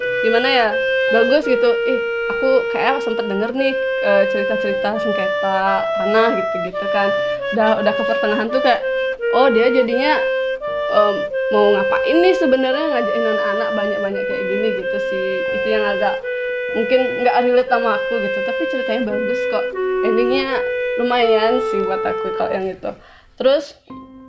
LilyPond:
\new Staff \with { instrumentName = "clarinet" } { \time 4/4 \tempo 4 = 85 b'4 c''4 ais'2~ | ais'4 c''2 d''4 | e''4. d''4 cis''16 d''16 cis''4 | d''8 c''8 ais'4 c''4 d''4 |
c''2 d''2 | b'4 c''2 b'4~ | b'4 c''2 b'4 | fis'4 b'4 a'2 | }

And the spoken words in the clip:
gimana ya bagus gitu. Ih aku kayak sempet denger nih eh, cerita-cerita sengketa tanah gitu-gitu kan. Udah udah ke pertengahan tuh kayak oh dia jadinya em, mau ngapain nih sebenarnya ngajakin anak-anak banyak-banyak kayak gini gitu sih. Itu yang agak mungkin nggak relate sama aku gitu tapi ceritanya bagus kok. Endingnya lumayan sih buat aku kalau yang itu. Terus